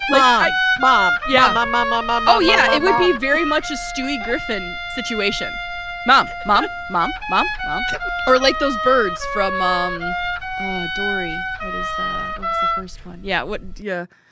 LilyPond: \new Staff \with { instrumentName = "oboe" } { \time 4/4 \tempo 4 = 150 gis''4 fis''4 f''4 dis''4 | cis''4 dis''4 c''4 cis''4 | dis''4 f''2.~ | f''1~ |
f''4. fis''8 gis''4 fis''4 | f''4 dis''2 cis''4~ | cis''4 f''4 fis''2~ | fis''4 dis''2 e''4 | }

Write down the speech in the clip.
Like, mom, I- mom, Yeah. mom, mom, mom, mom, oh mom, yeah, mom, it would be very much a Stewie Griffin situation. Mom, mom, mom, mom, mom, or like those birds from um, uh, Dory. What is uh, what was the first one? Yeah, what? Yeah,